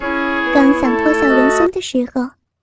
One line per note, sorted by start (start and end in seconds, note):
0.00 0.42 C#4
0.00 1.26 E4
0.00 0.82 G#4
0.00 1.26 C#5
0.43 0.85 B3
0.83 1.67 A3
0.83 1.67 A4
1.26 1.67 F#4
1.26 1.67 D#5